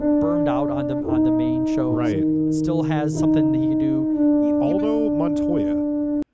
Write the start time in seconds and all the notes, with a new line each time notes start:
0.00 D4
1.07 D#4
2.10 D#3
3.15 D#4
4.15 D4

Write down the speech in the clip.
burned out on the on the main shows, Right. Still has something that he could do. E- Aldo Montoya